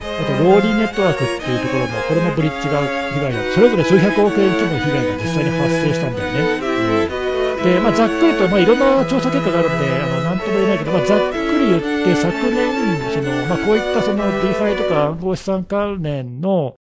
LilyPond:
<<
  \new Staff \with { instrumentName = "violin" } { \time 4/4 \tempo 4 = 127 dis''4 f''4 fis''8 ais''8 gis''4~ | gis''4 f''2 fis''4 | gis''4 fis''2 gis''4~ | gis''4 fis''4 e''4 dis''4 |
e''4 fis''2 e''4~ | e''2. d''4 | e''4 fis''4 a''2 | fis''2 e''4 d''4 | }
  \new Staff \with { instrumentName = "violin" } { \time 4/4 c''2 cis''4 dis''8 cis''8 | c''4 cis''2 b'4~ | b'4 cis''4 b'2~ | b'4. a'8 g'8 a'8 b'4~ |
b'4 cis''4 b'2~ | b'2 cis''4 b'4 | a'1~ | a'4 d''4 b'2 | }
  \new Staff \with { instrumentName = "viola" } { \time 4/4 gis'2 fis'8 f'8 dis'4 | gis'2. fis'4 | e'8 dis'8 e'4 dis'4 e'4~ | e'4 dis'4 e'4 fis'4 |
e'2 dis'4 gis'4~ | gis'2 a'4 fis'4 | e'4 d'4 cis'8 d'8 e'8 cis'8 | d'8 e'8 fis'4 g'4 fis'4 | }
  \new Staff \with { instrumentName = "cello" } { \time 4/4 gis8 g8 f8 gis8 ais4 c'4 | ais8 gis8 cis'2 dis'4 | e'4 a4 b4 e4~ | e4 b4 c'4 b8 a8 |
gis4 a4 b4 e4~ | e2 a4 b4 | cis'4 d'4 a8 b8 cis'8 a8 | d'8 cis'8 b4 g8 a8 b8 cis'8 | }
>>